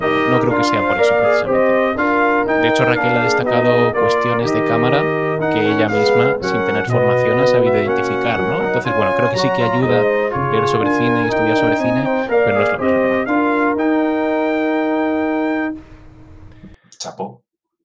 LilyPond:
<<
  \new Staff \with { instrumentName = "trumpet" } { \time 4/4 \tempo 4 = 122 dis''4 f''2 dis''4 | f''4 g''4 f''4 dis''4 | d''4 dis''2 fis''4 | f''4 fis''4 dis''4. e''8 |
fis''2 gis''4 ais''4 | dis''4 cis''4 gis''4 g''4 | gis''8 g''8 f''4 dis''4 f''4 | g''1 | }
  \new Staff \with { instrumentName = "horn" } { \time 4/4 ais'4. c''8 d''4 c''4 | ais'2~ ais'8 gis'8 fis'8 gis'8 | ais'1 | gis'4 ais'4 fis'2~ |
fis'4 ais'4 cis''2 | c''4 gis'4 ais'2 | dis''8 c''8 d''4 c''4 ais'4~ | ais'1 | }
  \new Staff \with { instrumentName = "trombone" } { \time 4/4 g'4 f'4 ais'8 gis'8 g'4 | f'4 dis'4 d'4 dis'4 | f'4 g'2 dis'8 cis'8 | b4 cis'4 b2 |
cis'4. dis'8 f'4 fis'8 f'8 | dis'4 f'2 dis'4~ | dis'4 ais'8 gis'8 g'4 f'4 | dis'1 | }
  \new Staff \with { instrumentName = "tuba" } { \time 4/4 dis'4 d'4 ais4 c'4 | d'4 dis'4 ais4 b4 | ais4 dis2 dis'4 | gis4 fis4 b,4 b4 |
ais4 fis4 cis'4 fis4 | gis4 cis4 d'4 dis'8 d'8 | c'4 ais4 c'4 d'4 | dis'1 | }
>>